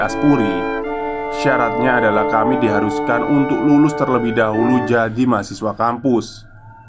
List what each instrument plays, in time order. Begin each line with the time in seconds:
0.00 bassoon C#4, saxophone E4, horn A4, trumpet G5
0.83 bassoon D4, saxophone D4, trumpet F5
1.67 bassoon D3
2.49 trumpet F#5
4.52 bassoon D4, saxophone F#4, trumpet A5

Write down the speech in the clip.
Aspuri Syaratnya adalah kami diharuskan untuk lulus terlebih dahulu jadi mahasiswa kampus